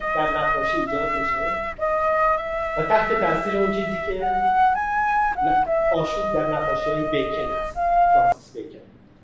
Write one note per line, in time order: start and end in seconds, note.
0.00 0.86 D#5
0.86 1.75 E5
1.78 2.37 D#5
2.37 4.15 E5
4.19 4.74 F#5
4.74 5.34 G#5
5.35 5.65 F#5
5.66 5.95 E5
5.95 7.73 D#5
7.74 8.32 F5